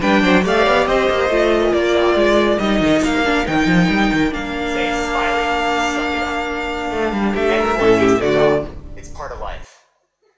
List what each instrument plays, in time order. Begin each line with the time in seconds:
0.00 cello G3, viola D4, violin B4 G5
0.22 cello F#3, violin C5
0.42 cello A3, viola G4, violin D5 F5
0.66 cello B3
0.86 cello C4, violin C5 D#5
1.10 cello A#3
1.29 cello A3, viola F4
1.72 cello A#3, violin A#4 D5
2.15 cello G#3
2.58 cello G3, viola D#4, violin D#5
2.80 cello D#3
3.03 cello A#3, violin F5
3.24 viola D4
3.45 cello D#3, viola D#4, violin G5
3.66 cello F3
3.89 cello G3
4.12 cello D#3
4.30 cello A#3, viola D4, violin F5
6.91 cello A3
7.12 cello G3
7.33 cello A3, violin G4 E5
7.58 violin A#4
7.78 cello A2, viola C#4, violin A4
7.99 violin G4
8.18 cello D3, viola A3, violin F#4 D5